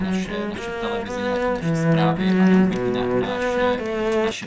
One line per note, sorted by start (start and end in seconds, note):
0.00 0.25 F#3
0.27 0.54 G#3
0.57 1.07 A#3
1.07 1.61 B3
1.61 2.15 E3
2.17 2.70 F#3
2.70 3.24 B2
3.25 3.78 B3
3.78 4.31 A3